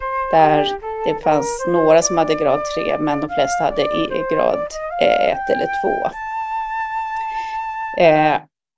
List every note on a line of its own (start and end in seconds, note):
0.00 0.38 C5
0.39 0.79 G4
0.81 1.21 A4
1.22 1.58 A#4
1.58 1.98 C5
2.00 3.28 D5
3.28 3.68 F5
3.69 4.09 D5
4.09 4.48 C5
4.48 4.68 D5
4.70 4.89 D#5
4.89 5.29 F5
5.31 6.11 G5
6.11 8.00 A5
8.00 8.39 G5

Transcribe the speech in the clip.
där det fanns några som hade grad 3, men de flesta hade grad eh, 1 eller 2. Eh,